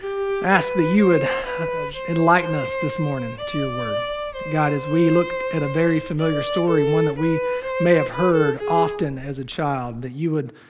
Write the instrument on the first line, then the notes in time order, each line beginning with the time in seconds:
violin
0.00 G4
0.49 B4
0.97 C5
1.43 B4
1.93 C5
3.37 D5
4.33 C5
6.18 D5
6.67 A4
7.16 B4
7.62 C5
8.12 B4
8.32 A4
8.59 G#4